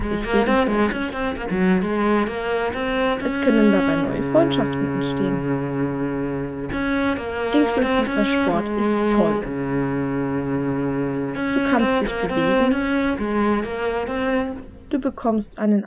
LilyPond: \new Staff \with { instrumentName = "cello" } { \time 4/4 \tempo 4 = 132 gis8 ais8 c'8 gis8 cis'8 c'8 ais16 fis8. | gis4 ais4 c'4 cis'4~ | cis'4 cis2.~ | cis2~ cis8. cis'4 ais16~ |
ais4~ ais16 c'8 cis'4 gis4~ gis16~ | gis8. cis2.~ cis16~ | cis4 cis'4 c'8 ais8 c'4 | cis'4 gis4 ais4 c'4 | }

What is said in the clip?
sich gegenseitig. Es können dabei neue Freundschaften entstehen. Inklusiver Sport ist toll. Du kannst dich bewegen. Du bekommst einen